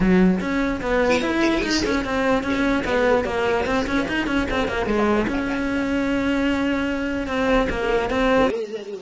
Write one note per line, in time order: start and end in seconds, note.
0.00 0.39 F#3
0.40 0.80 C#4
0.81 1.21 B3
1.21 1.61 E4
1.62 1.82 D#4
1.85 2.05 C#4
2.05 2.43 C4
2.43 2.83 C#4
2.84 3.24 B3
3.24 3.65 A#3
3.65 3.86 C4
3.86 4.07 C#4
4.07 4.26 D#4
4.26 4.47 C#4
4.50 4.68 C4
4.68 4.85 A#3
4.85 5.26 G#3
5.27 7.27 C#4
7.27 7.67 C4
7.69 8.10 A#3
8.10 8.50 C4